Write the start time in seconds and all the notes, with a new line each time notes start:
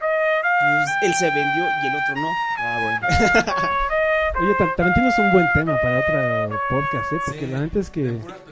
0.00 D#5
0.43 F5
0.86 G5
2.15 A#5
2.57 G#5
3.02 F5
3.48 C#5
3.89 D#5
4.34 C5
4.80 F5
5.66 D#5
6.50 C#5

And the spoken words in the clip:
Pues, él se vendió y el otro no. Ah, bueno. Oye, Tar- Tarantino es un buen tema para otro podcast, ¿eh? Porque Sí, la neta es de que... de